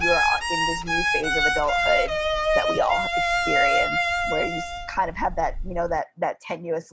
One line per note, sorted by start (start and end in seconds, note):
0.00 0.41 G#5
0.41 0.82 A#5
0.87 1.23 G#5
1.23 1.64 F#5
1.68 2.07 F5
2.07 2.88 D#5
2.88 4.95 F5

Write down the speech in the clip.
You are uh, in this new phase of adulthood that we all experience where you kind of have that you know that that tenuous